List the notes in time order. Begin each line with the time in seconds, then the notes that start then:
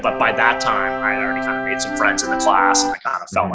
0.00 C3 C4 G4 E5
1.85 D4
2.20 C4 E4 G5
2.54 B3 D4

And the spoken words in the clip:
But by that time, I had already kind of made some friends in the class and I kind of felt mm-hmm.